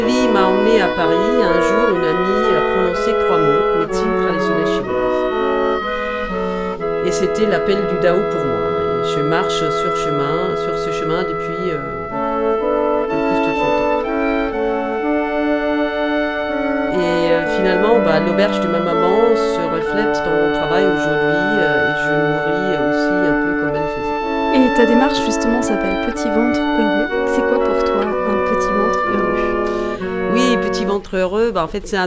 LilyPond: <<
  \new Staff \with { instrumentName = "oboe" } { \time 4/4 \tempo 4 = 62 b'4. cis''8 dis''4 e''4 | cis''4 dis''2 e''4~ | e''1~ | e''4. a''4 g''8 fis''4~ |
fis''2~ fis''8 e''4.~ | e''8 fis''2.~ fis''8~ | fis''8 a''2 g''8 fis''4~ | fis''8 e''8 d''2 cis''4 | }
  \new Staff \with { instrumentName = "clarinet" } { \time 4/4 fis'4 gis'8 ais'8 b'2 | a'8 gis'8 fis'4 b'8 a'8 gis'4~ | gis'1~ | gis'8 a'2.~ a'8~ |
a'4. b'2 a'8~ | a'1~ | a'1 | fis'2 f'4 fis'4 | }
  \new Staff \with { instrumentName = "horn" } { \time 4/4 dis'4 e'4 fis'4 gis'4 | fis'8 e'8 dis'8 cis'8 b2~ | b1~ | b8 cis'8 d'8 e'8 d'8 e'8 cis'8 d'8~ |
d'2.~ d'8 cis'8~ | cis'8 d'2.~ d'8~ | d'4 e'8 d'8 e'4 d'4 | cis'4 fis4 gis4 ais4 | }
  \new Staff \with { instrumentName = "bassoon" } { \time 4/4 b,4 b4. a8 gis4 | fis4 b8 a8 gis8 fis8 e4~ | e1~ | e8 a8 b8 cis'8 b8 cis'8 a8 d'8~ |
d'4 cis'8 b8 a8 g4 a8~ | a8 d2. d'8~ | d'4 cis'2 d'4 | ais4 b4 b,4 fis4 | }
>>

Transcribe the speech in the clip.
vie m'a emmené à Paris. Un jour, une amie a prononcé trois mots médecine traditionnelle chinoise. Et c'était l'appel du Dao pour moi. Et je marche sur, chemin, sur ce chemin depuis euh, peu plus de 30 ans. Et euh, finalement, bah, l'auberge de ma maman se reflète dans mon travail aujourd'hui euh, et je nourris aussi un peu comme elle faisait. Et ta démarche justement s'appelle Petit ventre heureux. C'est quoi pour toi un petit ventre heureux? Oui, Petit ventre heureux, bah, en fait c'est un